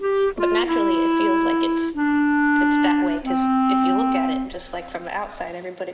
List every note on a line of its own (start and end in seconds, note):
0.00 0.32 G4
0.37 0.65 F4
0.65 1.93 E4
1.93 3.21 D4
3.22 4.49 C4